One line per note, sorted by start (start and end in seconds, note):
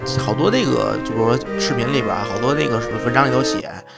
0.00 0.71 C3
0.00 1.44 D#4
0.00 1.06 G4
0.00 1.44 C5
0.74 1.44 C4
1.09 1.45 A4
1.44 1.80 G3
1.44 1.81 G4
1.44 1.80 A#4
1.44 2.16 D#5
1.80 2.17 A3
1.80 2.89 F4
1.80 2.52 C5
2.17 2.89 A#3
2.17 2.90 D5
2.52 3.23 A#4
2.90 3.60 C4
2.90 3.60 D#4
2.90 3.60 D#5
3.23 3.59 A4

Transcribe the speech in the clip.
好多那个，就比如说视频里边，好多那个文章里头写，